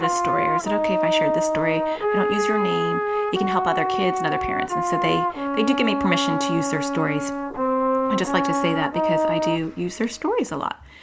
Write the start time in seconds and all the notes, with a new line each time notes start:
0.00 F4
0.64 D#4
2.00 G#4
3.34 F#4
4.69 F4
5.34 C#4
7.56 C4
8.25 C#4
8.92 D#4